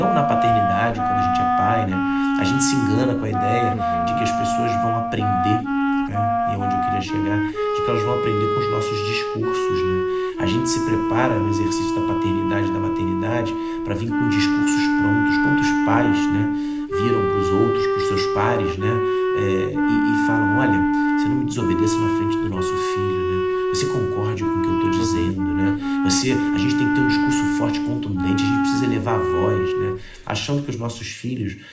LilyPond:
\new Staff \with { instrumentName = "clarinet" } { \time 4/4 \tempo 4 = 64 ais4 b4 cis'4. b8 | ais4. b8 cis'8 ais8 b8 dis'8 | gis'2 fis'4 e'4~ | e'2. d'4~ |
d'2 g'2 | fis'4 d'2 e'4 | fis'2 e'4 d'8 cis'8 | d'2 cis'4 fis'4 | }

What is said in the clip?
ou na paternidade, quando a gente é pai. Né? A gente se engana com a ideia uhum. de que as pessoas vão aprender né? e é onde eu queria chegar, de que elas vão aprender com os nossos discursos. Né? A gente se prepara no exercício da paternidade e da maternidade para vir com discursos prontos. Quantos pais né, viram para os outros, para os seus pares, né, é, e, e, falam: Olha, você não me desobedeça na frente do nosso filho, né? você concorde com o que eu estou dizendo. Né? Você, a gente tem que ter um discurso forte, contundente, a gente precisa elevar a voz, né? achando que os nossos filhos